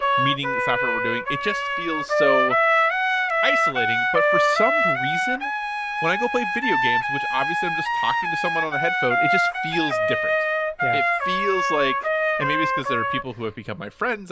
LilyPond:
\new Staff \with { instrumentName = "trumpet" } { \time 4/4 \tempo 4 = 145 cis''4 b'2 cis''4~ | cis''4 d''4 e''4 fis''4 | e''4 fis''4 d''4 e''4 | fis''4 gis''2. |
a''4 gis''2 ais''4 | gis''4 fis''4 f''4 fis''8 gis''8 | dis''2 f''4 cis''4~ | cis''4 dis''4 c''4 cis''4 | }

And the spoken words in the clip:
meeting software we're doing. It just feels so isolating. But for some reason, when I go play video games, which obviously I'm just talking to someone on a headphone, it just feels different. Yeah. It feels like, and maybe it's because there are people who have become my friends.